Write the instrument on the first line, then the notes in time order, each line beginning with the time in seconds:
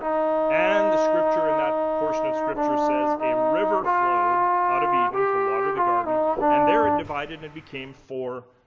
trombone
0.00 D#4
2.55 D4
3.19 D#4
3.84 F4
5.13 G4
5.76 F4
6.05 D#4
6.40 D4